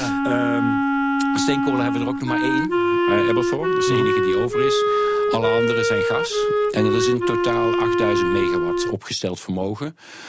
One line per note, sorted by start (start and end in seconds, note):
0.00 2.22 C#4
2.23 2.68 D#4
2.68 3.57 F4
3.59 4.48 F#4
4.48 5.38 G#4
5.39 6.28 A#4
6.29 6.72 G#4
6.72 7.17 F#4
7.18 8.95 F4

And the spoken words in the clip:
Um, Steenkolen hebben we er ook nog maar één, uh, Eberthor. Dat is de mhm. enige die over is. Alle andere zijn gas. En dat is in totaal 8000 megawatt opgesteld vermogen.